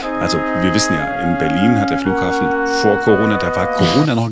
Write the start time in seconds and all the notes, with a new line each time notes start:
0.00 C4 D#4 G#4 D#5
0.99 C#4 F5
1.06 C#4
2.02 A#3 F#4 F#5
3.06 B3 D#5
3.56 A#3